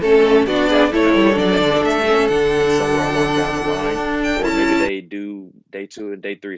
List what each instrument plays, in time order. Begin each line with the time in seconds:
0.00 cello A3, viola C#4, violin A4
0.46 cello B3, viola D4, violin F#4 D5
0.68 violin G#4
0.90 cello A3, viola E4, violin A4 C#5
1.14 cello G3
1.33 cello F#3, viola D4, violin D5
1.59 cello D3
1.83 cello A3, violin E5
2.08 viola C#4
2.27 cello D3, viola D4, violin F#5
3.96 cello D4
4.23 violin G5
4.42 cello C#4, viola E4, violin A5